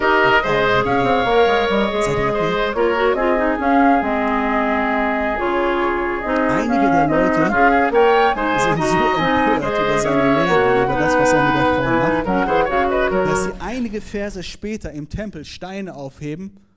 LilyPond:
<<
  \new Staff \with { instrumentName = "flute" } { \time 4/4 \tempo 4 = 142 dis''2 f''2 | dis''2~ dis''8 cis''4 dis''8~ | dis''8 f''4 dis''2~ dis''8~ | dis''8. cis''2 dis''4 f''16~ |
f''8. dis''4 f''4 g''4 gis''16~ | gis''8. ais''4 gis''4 dis''4 e''16~ | e''8. fis''2.~ fis''16 | gis''4 fis''4 f''8 dis''8 cis''4 | }
  \new Staff \with { instrumentName = "oboe" } { \time 4/4 ais'4 c''4 cis''2~ | cis''4. c''4 ais'4 gis'8~ | gis'1~ | gis'1~ |
gis'4. fis'16 f'8 gis'8 cis''4 c''16~ | c''8. dis''2 c''4 cis''16~ | cis''4.~ cis''16 b'2~ b'16~ | b'4 ais'8 c''8 cis''8 b'8 ais'4 | }
  \new Staff \with { instrumentName = "clarinet" } { \time 4/4 g'4 gis'2 ais'4~ | ais'8 gis'2 f'8 fis'8 f'8 | dis'8 cis'4 c'2~ c'8~ | c'8. f'2 dis'4 cis'16~ |
cis'8. dis'4 gis'4 ais'4 dis'16~ | dis'16 gis'8 fis'4 dis'4 gis'4~ gis'16~ | gis'8. fis'4 dis'2~ dis'16 | e'8 dis'8 cis'8 gis'8 fis'2 | }
  \new Staff \with { instrumentName = "bassoon" } { \time 4/4 dis'4 gis4 cis'8 c'8 ais8 gis8 | g8 gis2 ais4 c'8~ | c'8 cis'4 gis2~ gis8~ | gis8. cis2 c'4 cis'16~ |
cis'8. c'4 cis'4 ais4 gis16~ | gis8. dis'4 c'4 gis4 cis'16~ | cis'8. ais4 b2~ b16 | e4 fis8 e8 cis4 fis4 | }
>>